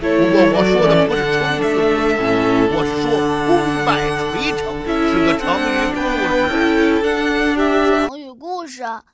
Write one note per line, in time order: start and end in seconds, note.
0.00 0.27 A3
0.00 0.54 E4
0.00 5.95 A4
0.00 0.54 C#5
0.29 0.50 G3
0.50 0.77 F#3
0.50 0.81 F#4
0.50 1.08 D5
0.79 1.06 E3
0.79 1.08 C#4
1.07 1.61 D3
1.07 2.17 D4
1.07 1.61 F#5
1.61 2.16 A3
1.61 2.69 E5
2.17 2.69 A2
2.17 2.67 C#4
2.67 4.86 D3
2.67 4.83 D4
2.67 4.87 F#5
4.86 5.38 C#4
4.86 5.40 E4
4.86 5.39 E5
5.38 5.92 C4
5.38 6.49 D4
5.38 5.93 F#5
5.95 6.49 B3
5.95 6.49 B4
5.95 7.03 G5
6.49 7.01 C#4
6.49 7.03 E4
6.49 7.55 A4
7.01 8.09 D4
7.01 7.57 F#5
7.55 8.09 G4
7.55 8.09 E5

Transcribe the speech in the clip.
不过我说的不是冲刺不成，我是说功败垂成是个成语故事。成语故事。